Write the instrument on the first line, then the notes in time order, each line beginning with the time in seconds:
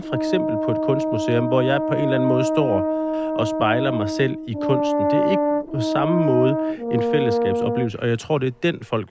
horn
0.00 D#4
4.53 D4
5.67 D#4
6.77 A#3